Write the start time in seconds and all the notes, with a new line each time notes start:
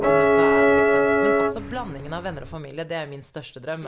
0.00 C#4 G#4 E5